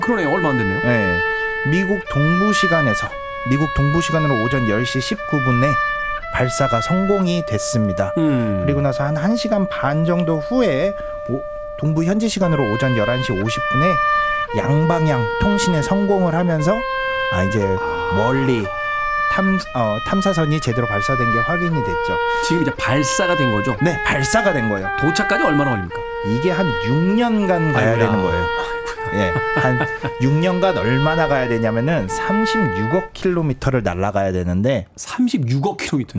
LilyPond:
\new Staff \with { instrumentName = "oboe" } { \time 4/4 \tempo 4 = 58 a'2 d''4 cis''4~ | cis''4 d''4 e''4 d''4~ | d''1 | c''4 d''4 ais'2 |
c''4 ais'4 d''4 dis''4 | d''4 ais'4 c''4 gis'4 | g'4 ais'4. a'8 ais'4 | a'4 ais'2 a'4 | }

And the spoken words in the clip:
그러네요. 얼마 안 됐네요. 네. 미국 동부 시간에서 미국 동부 시간으로 오전 10시 19분에 발사가 성공이 됐습니다. 음. 그리고 나서 한 1시간 반 정도 후에 오- 동부 현지 시간으로 오전 11시 50분에 양방향 통신에 성공을 하면서 아 이제 멀리 탐 어, 탐사선이 제대로 발사된 게 확인이 됐죠. 지금 이제 발사가 된 거죠. 네, 발사가 된 거예요. 도착까지 얼마나 걸립니까? 이게 한 6년간 가야 아이고야. 되는 거예요. 아이고야. 예. 한 6년간 얼마나 가야 되냐면은 36억 킬로미터를 날아가야 되는데 36억 킬로미터.